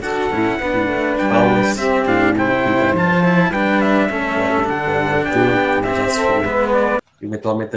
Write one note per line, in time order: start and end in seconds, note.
0.00 0.30 D4
0.00 0.30 F#4
0.00 0.58 A4
0.00 1.17 F#5
0.30 0.59 C#4
0.30 0.61 E4
0.59 0.87 B3
0.59 1.77 D4
0.59 1.76 B4
0.87 1.16 A3
1.18 1.75 G3
1.18 1.76 G5
1.75 2.33 C4
1.75 2.05 C4
1.75 2.34 G4
1.75 2.06 E5
2.05 2.34 D4
2.05 2.36 F5
2.33 2.91 C3
2.33 2.96 E4
2.33 3.49 C5
2.33 2.95 G5
2.93 3.50 F3
2.93 3.24 F4
2.93 3.52 A5
3.24 3.53 E4
3.49 4.08 G3
3.49 4.09 D4
3.49 4.07 B4
3.49 3.81 G5
3.81 4.68 E5
4.09 4.69 A3
4.09 4.64 C#4
4.09 5.26 A4
4.64 5.27 D3
4.64 5.80 D4
4.64 5.24 F#5
5.24 5.83 B3
5.24 6.14 G4
5.24 5.83 G5
5.83 6.41 C4
5.83 6.43 C4
5.83 6.70 E5
6.14 6.43 A4
6.41 6.99 G#3
6.41 6.99 B3
6.41 6.99 B4
6.73 6.99 D5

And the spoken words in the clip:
de referir que fala-se que o Quintana pode ir para o World Tour, também já se falou. Eventualmente